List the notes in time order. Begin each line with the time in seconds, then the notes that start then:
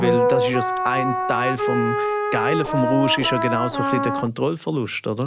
0.00 B3
0.52 F#4
1.58 G#4
2.67 D#4
3.23 E4
3.72 C#4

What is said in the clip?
Weil das ist ja ein Teil vom Geile vom Rausch ist ja genau so ein bisschen der Kontrollverlust, oder?